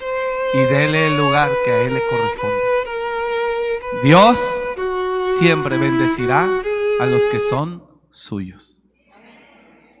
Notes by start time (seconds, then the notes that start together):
0.00 C5
0.93 C#5
1.42 B4
1.87 A#4
2.37 B4
2.84 A#4
3.81 B4
4.76 F#4
5.70 E4
6.18 F#4
6.63 G#4